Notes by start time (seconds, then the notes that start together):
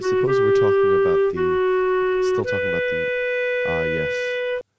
0.00 F#4
0.26 G4
1.33 F#4
2.43 B4